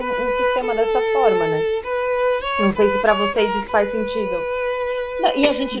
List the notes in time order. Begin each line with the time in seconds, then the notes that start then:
0.00 B4
0.61 A4
1.83 B4
2.41 C#5
2.75 B4
3.06 C#5
3.35 A#4
3.67 B4